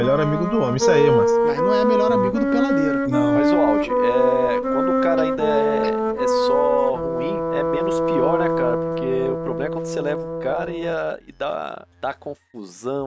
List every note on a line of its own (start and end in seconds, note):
0.00 0.77 G#3
0.79 1.54 A#3
1.54 2.31 B3
2.32 3.09 C#4
3.10 3.87 D4
3.87 4.62 B3
4.62 5.37 C4
5.37 6.14 A3
6.15 6.92 B3
6.93 10.94 E3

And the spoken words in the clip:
melhor amigo do homem. Isso aí, mas Mas não é melhor amigo do peladeiro. Não. Mas o Audi, é, quando o cara ainda é, é só ruim, é menos pior, né, cara? Porque o problema é quando você leva o cara e, a- e dá, dá confusão,